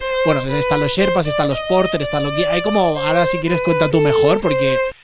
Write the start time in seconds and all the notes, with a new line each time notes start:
0.00 C5
0.47 B4
0.97 C5
1.24 D5
1.51 D#5
1.99 D5
2.94 C5
3.45 B4
3.91 A4
4.43 C5